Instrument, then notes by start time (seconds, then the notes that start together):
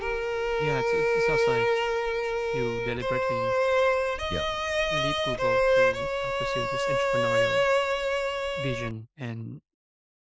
violin
0.00 A#4
3.00 C5
4.18 D#5
5.37 C5
5.93 C#5